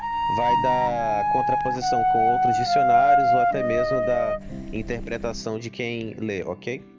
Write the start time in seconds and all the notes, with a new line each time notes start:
0.00 A#5
0.89 G#5
1.79 F#5
2.65 F5
3.52 D#5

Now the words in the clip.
vai da contraposição com outros dicionários ou até mesmo da interpretação de quem lê, ok?